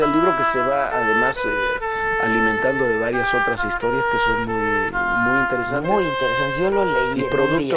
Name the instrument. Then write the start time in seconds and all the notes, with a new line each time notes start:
oboe
0.00 E4
0.90 A4
1.35 B4
1.80 A4
3.12 G4
3.57 F4
3.81 A#4
4.47 A4
4.92 F4
5.83 C5
6.71 A#4
7.18 C5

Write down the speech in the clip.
del libro que se va además eh, alimentando de varias otras historias que son muy, muy interesantes. Muy interesante. Yo lo leí Y en un producto